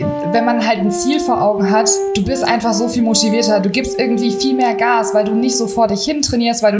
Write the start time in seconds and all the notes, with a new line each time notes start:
0.00 D4
0.76 F4
1.48 G4
2.24 F4
2.61 E4
2.96 D4
3.71 G4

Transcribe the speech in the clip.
wenn man halt ein Ziel vor Augen hat, du bist einfach so viel motivierter, du gibst irgendwie viel mehr Gas, weil du nicht so vor dich hin trainierst, weil du